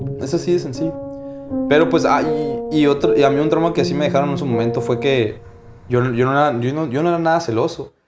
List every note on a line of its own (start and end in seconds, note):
0.00 0.74 C#3
0.74 1.49 C#4
1.49 2.22 C4
2.22 2.97 A#3
3.01 3.75 A3
3.75 4.49 F3
4.49 5.24 A#3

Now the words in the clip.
pues. Es así de sencillo. Pero pues, ah, y, y otro, y a mí un trauma que así me dejaron en su momento fue que yo, yo, no, era, yo, no, yo no era nada celoso.